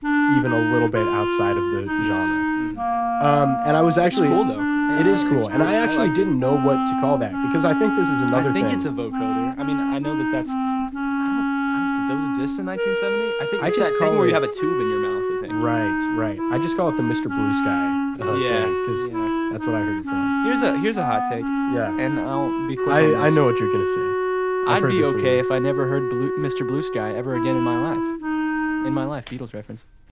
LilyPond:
\new Staff \with { instrumentName = "clarinet" } { \time 4/4 \tempo 4 = 66 d'8 dis'8 f'4 dis'4 ais4~ | ais8 c'8 d'4 dis'4 c'4 | cis'2 c'8 cis'8 dis'8 c'8 | cis'2 ais'4 gis'4 |
fis'4 dis'4 e'8 dis'8 cis'4 | fis'4 e'8 dis'8 cis'4 b8 cis'8 | dis'8 e'8 fis'2.~ | fis'2 e'4 dis'4 | }